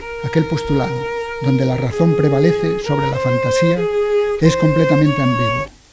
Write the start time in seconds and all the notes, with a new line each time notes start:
0.00 A#4
1.90 G#4
2.84 A#4
3.13 C5
3.76 G#4
4.44 C5
5.04 C#5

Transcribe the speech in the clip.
aquel postulado donde la razón prevalece sobre la fantasía, es completamente ambiguo.